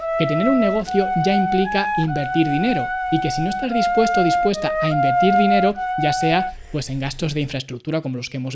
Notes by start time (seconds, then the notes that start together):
0.00 E5
0.84 F#5
1.64 G#5
2.07 F#5
3.68 F5
4.51 D#5
4.90 F5
5.73 F#5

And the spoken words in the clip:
que tener un negocio ya implica invertir dinero y que si no estás dispuesto o dispuesta a invertir dinero, ya sea pues en gastos de infraestructura como los que hemos